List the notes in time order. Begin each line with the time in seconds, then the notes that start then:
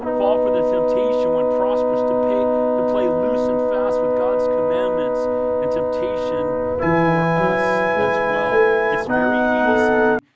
0.00 B3 D#4 B4 F#5
6.78 E3 E4 G#5
7.37 F#3
7.94 G#3
8.50 A3
9.07 B3 D#4 F#5
9.64 A4